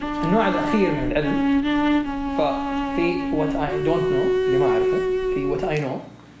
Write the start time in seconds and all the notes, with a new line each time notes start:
0.00 D4
1.23 C#4
1.63 D4
2.04 C#4
3.68 F#4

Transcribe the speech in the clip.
النوع الأخير من العلم ففي what I don't know اللي ما أعرفه في what I know